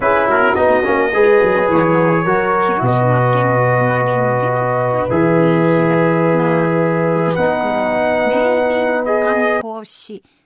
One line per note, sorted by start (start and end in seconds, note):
0.00 0.56 C#4
0.00 0.56 E4
0.00 0.26 G#4
0.00 0.29 B4
0.26 1.11 F#4
0.26 0.54 A#4
0.54 0.84 B3
0.54 0.83 D#4
0.54 1.68 D#5
0.83 1.13 A#3
0.83 1.11 C#4
1.13 1.42 G#3
1.13 2.26 G#4
1.13 2.24 B4
1.42 1.68 F#3
1.68 2.25 E3
1.68 2.84 C#5
2.24 2.81 F#3
2.24 5.09 F#4
2.24 2.81 A#4
2.81 5.07 B2
2.81 9.61 B4
2.81 5.10 D#5
5.10 7.37 E3
5.10 7.36 G#4
5.10 7.34 E5
7.34 9.61 B3
7.34 9.06 D#4
7.34 9.04 F#5
9.05 9.61 G#4
9.05 9.61 D#5